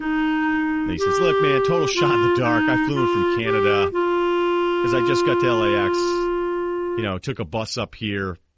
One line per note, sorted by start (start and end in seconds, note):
0.00 0.97 D#4
0.97 1.94 G4
1.94 2.41 F4
2.41 2.90 D#4
2.93 3.42 F4
3.43 3.91 G4
3.91 7.08 F4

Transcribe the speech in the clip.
And he says, look, man, total shot in the dark. I flew in from Canada because I just got to LAX, you know, took a bus up here.